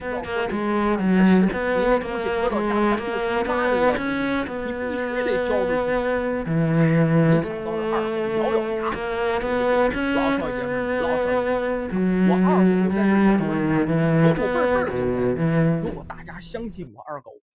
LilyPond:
\new Staff \with { instrumentName = "cello" } { \time 4/4 \tempo 4 = 121 b8 ais8 gis4 fis4 b4 | ais4 gis4 ais4 b4 | cis'4 b2.~ | b4 e2 a4~ |
a2 ais4 b4 | cis'4 b2. | fis2 g4 dis4 | e4 b4 b,4 e4 | }